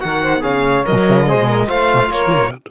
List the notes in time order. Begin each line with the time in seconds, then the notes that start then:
0.00 D#3 F#4 A#4 F#5
0.22 C5
0.40 C#3 G#4 C#5 F5
0.85 F#3 A#4 D#5
1.26 G#3 G#4 C5
1.47 A#4
1.67 A3 F4 C5 F5
2.09 A#3 A#4 C#5